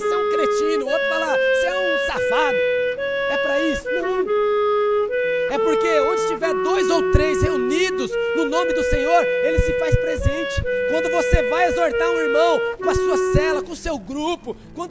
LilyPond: \new Staff \with { instrumentName = "clarinet" } { \time 4/4 \tempo 4 = 141 gis'2 cis''4 c''4 | cis''4 b'2 cis''4~ | cis''4 b'8 fis'8 gis'2 | b'4 a'2 fis'4~ |
fis'2. ais'4 | b'1 | cis''4 b'2. | ais'2 fis'2 | }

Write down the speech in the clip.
você é um cretino, outro falar, você é um safado. É para isso? Não. É porque onde estiver dois ou três reunidos no nome do Senhor, Ele se faz presente. Quando você vai exortar um irmão com a sua cela, com o seu grupo, quando